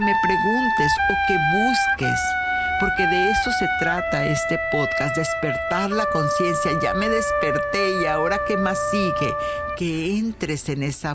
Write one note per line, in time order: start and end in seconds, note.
0.00 0.97 A5
0.97 1.96 G5
2.01 2.96 F#5
2.96 3.44 G5
3.44 3.93 F#5
3.96 5.90 E5
5.90 9.83 D5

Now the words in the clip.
me preguntes o que busques. Porque de eso se trata este podcast, despertar la conciencia. Ya me desperté y ahora qué más sigue, que entres en esa